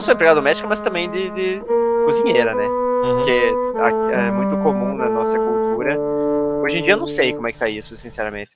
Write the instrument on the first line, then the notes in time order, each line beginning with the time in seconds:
bassoon
0.00 G#3
1.67 A#3
2.50 B3
3.73 A3
4.13 G3
4.96 A3
5.77 D3